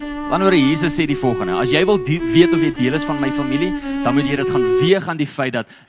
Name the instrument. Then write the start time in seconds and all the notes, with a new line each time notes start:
viola
0.00 D4
1.07 F#4
2.19 E4
2.76 D4
3.82 C#4
4.37 F#4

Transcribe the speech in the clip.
Wanneer Jesus sê die volgende: As jy wil die, weet of jy deel is van my familie, dan moet jy dit gaan weeg aan die feit dat